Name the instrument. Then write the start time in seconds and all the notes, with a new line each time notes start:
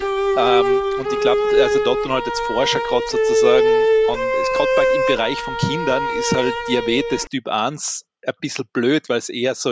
violin
0.00 G4
1.03 G#4
2.09 A#4
3.11 A4
4.14 C5
5.17 A#4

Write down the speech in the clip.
Ähm, und ich glaube, also dort tun halt jetzt Forscher gerade sozusagen, und gerade im Bereich von Kindern ist halt Diabetes Typ 1 ein bisschen blöd, weil es eher so